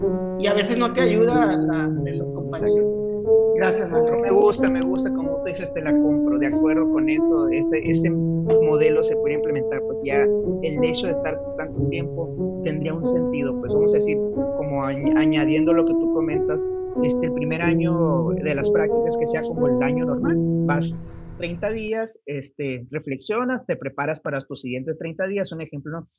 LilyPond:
\new Staff \with { instrumentName = "tuba" } { \time 4/4 \tempo 4 = 92 fis4. f8 dis4 cis4 | gis4 a4 ais4 c'4 | cis'4 d'4 dis'4 e'4 | e4 a2~ a8 gis8 |
fis8 b8 cis'4 cis4 fis4 | b4 gis4 cis'4 dis'4 | e'4 fis'4 b4 e4 | fis8 gis8 ais4 b4 e4 | }